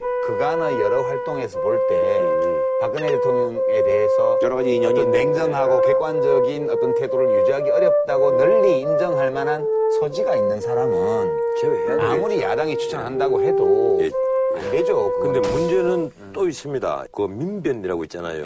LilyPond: \new Staff \with { instrumentName = "horn" } { \time 4/4 \tempo 4 = 119 b'2. c''4~ | c''2 b'4 c''4~ | c''4 b'2 c''4 | b'4 ais'4 c''4 d''4 |
c''4. d''8 c''8 ais'8 a'4 | c''4 ais'2.~ | ais'2 g'2 | c''4 b'2. | }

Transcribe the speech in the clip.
그간의 여러 활동에서 볼때 박근혜 대통령에 대해서 여러 가지 인연이 어떤. 냉정하고 객관적인 어떤 태도를 유지하기 어렵다고 널리 인정할 만한 소지가 있는 사람은 제외해야 아무리 되겠죠. 야당이 추천한다고 해도 예, 안 되죠. 그건. 근데 문제는 또 있습니다. 그 민변이라고 있잖아요.